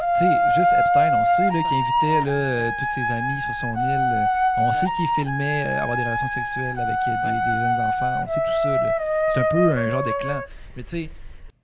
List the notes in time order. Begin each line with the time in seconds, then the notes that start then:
0.00 F5
1.49 A#5
2.26 G#5
3.74 F#5
4.85 A#5
5.25 G#5
6.75 F#5
8.26 E5
8.99 D#5
9.74 C#5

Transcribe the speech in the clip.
Tu sais, juste Epstein, on sait là, qu'il invitait là, euh, tous ses amis sur son île. euh, On sait qu'il filmait euh, avoir des relations sexuelles avec euh, des, Ouais. des jeunes enfants. On sait tout ça. là. C'est un peu un genre de clan. Mais tu sais,